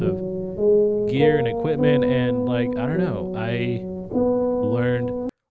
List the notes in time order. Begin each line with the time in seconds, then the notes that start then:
0.00 F#3
0.56 G#3
1.18 A#3
1.78 B3
2.93 F#3
4.13 B3